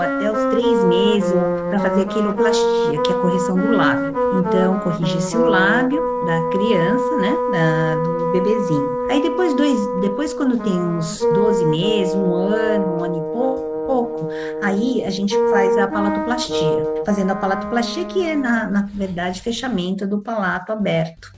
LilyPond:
\new Staff \with { instrumentName = "bassoon" } { \time 4/4 \tempo 4 = 102 cis'8 c'8 ais4 f4 fis8 gis8 | ais4 b4 cis'4 b8 a8 | gis8 fis8 e4 b2~ | b1~ |
b2 gis4 ais4 | dis1~ | dis2 ais4 dis'4 | dis4 gis2. | }